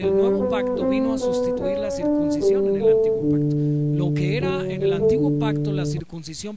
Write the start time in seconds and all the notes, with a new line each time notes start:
0.01 G3
0.39 B3
0.79 C4
1.20 B3
1.60 C#4
2.00 D4
2.41 G3
2.80 A3
3.19 D3
4.40 F#3
4.79 G3
4.99 A3
5.17 D3